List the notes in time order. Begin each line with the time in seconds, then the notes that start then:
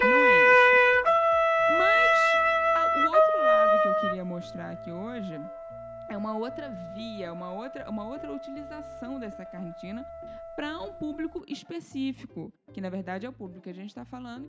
0.00 B4
1.04 E5
3.13 D#5
4.16 E5